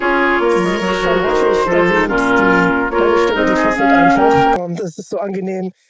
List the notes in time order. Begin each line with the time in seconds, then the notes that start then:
0.00 C#4 F4 G#4 C#5
0.39 A#3 A#4
0.64 G#3
0.79 F#3 F#4
1.01 F3
1.23 D#3 C5
1.65 F3 F4 A4
1.91 D#4
2.08 A#2 C#4 F4 A#4
2.89 A#3 F4 A#4 C#5
3.31 C4 D#4 D#5
3.55 G#4
3.74 C#4 F5
4.14 A#3 A#4 G5